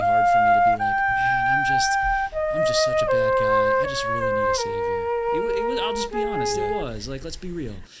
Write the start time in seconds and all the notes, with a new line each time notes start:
0.00 F5
0.78 G5
2.32 D#5
3.08 C5
3.83 C#5
4.20 C5
4.57 A#4
6.11 G#4